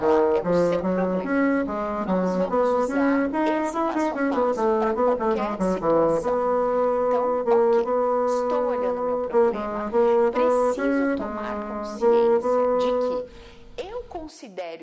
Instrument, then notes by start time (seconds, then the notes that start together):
bassoon
0.00 D#3
0.43 F3
0.82 F#3
1.23 C#4
1.66 G#3
2.06 F#3
2.49 B3
2.87 C#4
3.32 D#4
3.73 E4
3.94 D#4
4.14 C#4
4.33 B3
4.56 A3
4.94 B3
5.19 A3
5.36 G#3
5.58 F#3
5.80 E3
6.21 B3
7.44 A#3
7.84 B3
9.31 A#3
9.52 G#3
9.91 A#3
10.32 B3
10.77 C#4
11.18 G#3
11.99 A#3
12.40 B3